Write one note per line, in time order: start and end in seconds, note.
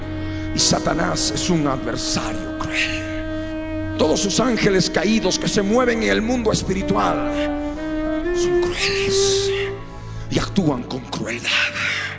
0.00 6.75 D#4
6.79 7.75 D4
7.75 8.24 D#4
8.24 8.74 F4
8.78 9.78 G4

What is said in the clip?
Y Satanás es un adversario cruel. Todos sus ángeles caídos que se mueven en el mundo espiritual son crueles y actúan con crueldad.